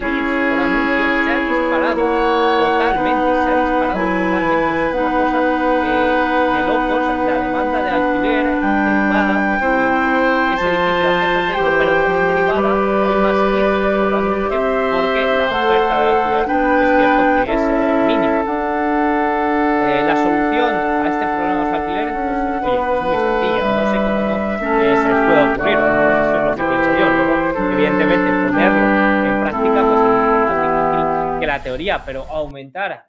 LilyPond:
<<
  \new Staff \with { instrumentName = "flute" } { \time 4/4 \tempo 4 = 61 cis''2 fis''2 | gis''4 fis''2.~ | fis''8. g''2 a''4 g''16~ | g''8. d''2 e''4 fis''16~ |
fis''8. g''4 e''4 fis''4~ fis''16~ | fis''1 | e''2 d''4 c''4~ | c''4 b'4 a'4 g'4 | }
  \new Staff \with { instrumentName = "oboe" } { \time 4/4 gis'2 cis''4 b'4~ | b'1~ | b'4.~ b'16 c''2~ c''16~ | c''8. b'2 c''4~ c''16~ |
c''8. b'4 a'2~ a'16~ | a'2. b'4~ | b'4 a'8 g'8 fis'4 g'4 | a'4 g'4 e'2 | }
  \new Staff \with { instrumentName = "clarinet" } { \time 4/4 e'2. dis'4 | e'4 dis'2. | d'4.~ d'16 e'4 f'4 g'16~ | g'2.~ g'8. a'16~ |
a'8. d'4 e'4 d'4~ d'16~ | d'1~ | d'4 cis'4 a4 e'4 | d'2 c'4 b4 | }
  \new Staff \with { instrumentName = "bassoon" } { \time 4/4 cis'4. b8 ais4 b4 | fis8 e8 b2.~ | b8. g4 c'4 f4 e16~ | e16 f8 g2 c'4 a16~ |
a8. b4 cis'4 d'4~ d'16~ | d'2~ d'8 cis'8 b8 a8 | g4 a4 d4 e4 | fis4 g4 a4 e4 | }
>>